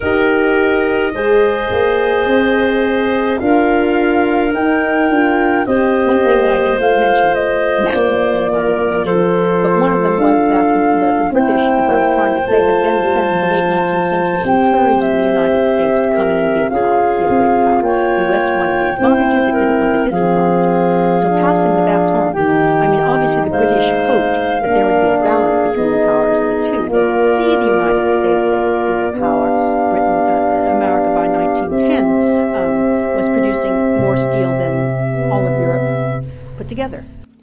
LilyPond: <<
  \new Staff \with { instrumentName = "flute" } { \time 4/4 \tempo 4 = 53 dis''2. f''4 | g''4 dis''4 f''8 dis''8 d''4 | c''4 f''4 g''4 a''4~ | a''8. g''8 e''4. f''4 g''16~ |
g''4.~ g''16 f''2 g''16~ | g''8. f''2 dis''4 d''16~ | d''4.~ d''16 f''2~ f''16 | e''1 | }
  \new Staff \with { instrumentName = "clarinet" } { \time 4/4 ais'4 c''2 ais'4~ | ais'4 c''2~ c''8 ais'8 | a'2 c''2~ | c''2~ c''16 ais'8 gis'4 cis''16~ |
cis''8. c''8 ais'8 gis'2 g'16~ | g'8. c''4 ais'8 gis'4. ais'16~ | ais'4.~ ais'16 g'2~ g'16~ | g'1 | }
  \new Staff \with { instrumentName = "horn" } { \time 4/4 g'4 gis'2 f'4 | dis'8 f'8 g'4 f'2~ | f'2 e'4 f'4~ | f'8. g'2 f'4~ f'16~ |
f'8. e'4 c'4 d'4 dis'16~ | dis'4.~ dis'16 d'4 dis'4 f'16~ | f'4.~ f'16 d'2~ d'16 | c'2. b4 | }
  \new Staff \with { instrumentName = "tuba" } { \time 4/4 dis'4 gis8 ais8 c'4 d'4 | dis'8 d'8 c'8 ais8 a4 ais4 | f4 d'4 c'8 ais8 a8 g16 f16~ | f8. c'2 cis'8 c'8 ais16~ |
ais8. c'4 f2 dis16~ | dis8. gis4 ais4 b4 ais16~ | ais4.~ ais16 b2~ b16 | c'2 c2 | }
>>